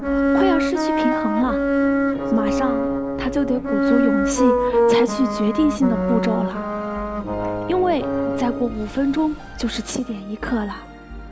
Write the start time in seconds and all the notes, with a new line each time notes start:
0.00 C#4
0.73 D#4
1.46 C#4
2.16 C#3
3.62 C#4
4.35 B3
4.71 A#3
5.06 G#3
5.80 F#3
6.52 G#3
7.23 G#2
7.97 C#3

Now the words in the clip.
快要失去平衡了。马上他就得鼓足勇气，采取决定性的步骤了，因为再过五分钟就是七点一刻了。